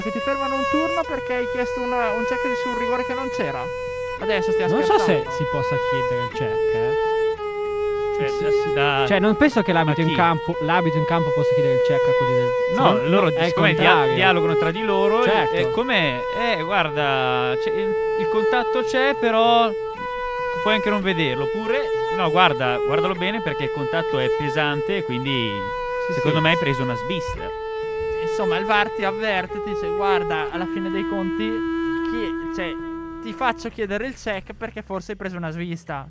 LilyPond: \new Staff \with { instrumentName = "violin" } { \time 4/4 \tempo 4 = 57 cis''4 b'2. | a'4 b'4 a'4 gis'4~ | gis'4 ais'4 b'2~ | b'4 a'8 gis'8 a'4 b'4 |
a'2. b'4 | a'4. gis'8 a'2 | b'2 a'2 | gis'4 e'2. | }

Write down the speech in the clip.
Che ti fermano un turno perché hai chiesto una- un check su un rigore che non c'era? Adesso stiamo Non so scherzando. se si possa chiedere il check, eh. Cioè, Sì, da- sì. da- Cioè, non penso che l'arbitro in, campo, l'arbitro in campo possa chiedere il check a quelli del. No, Secondo- loro siccome dia- dialogano tra di loro. Certo. E come, eh, guarda, c'è- il, contatto c'è, però puoi anche non vederlo. Oppure, no, guarda, guardalo bene perché il contatto è pesante, quindi Sì, secondo sì. me hai preso una svista. Insomma, il VAR ti avverte, ti dice guarda, alla fine dei conti, chi- cioè, ti faccio chiedere il check perché forse hai preso una svista.